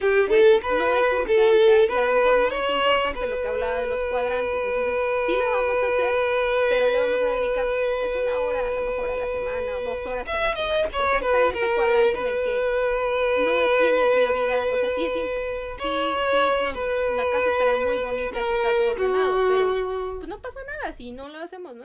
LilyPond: \new Staff \with { instrumentName = "violin" } { \time 4/4 \tempo 4 = 95 g'8 a'8 b'4 a'4 b'4 | cis''4 b'2.~ | b'1~ | b'1~ |
b'16 e''8 dis''8 cis''8 b'8 ais'4 b'8.~ | b'1~ | b'4 cis''4. b'4.~ | b'4 ais'4 fis'2 | }